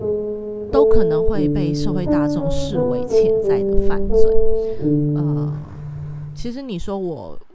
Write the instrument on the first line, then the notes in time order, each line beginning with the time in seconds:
tuba
0.00 G#3
0.72 A3
1.34 D3
2.06 D4
2.38 C#4
2.74 B3
3.09 A3
3.43 G3
4.09 A3
4.81 D3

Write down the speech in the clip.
都可能会被社会大众视为潜在的犯罪。呃，其实你说我